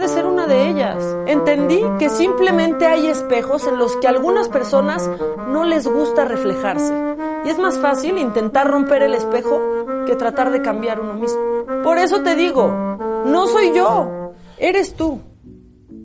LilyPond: \new Staff \with { instrumentName = "bassoon" } { \time 4/4 \tempo 4 = 134 d4 g4 f4 e8 f8 | g8 a8 b8 g8 c'2 | b4 c'8 ais8 gis8 g8 f8 dis8 | gis4 ais4 c'4 d'4 |
dis'4 c'4 gis4 cis'4 | a4 ais4 c'4 cis'4 | gis4 ais4 c'4 cis'4 | g4 a4 ais4 f4 | }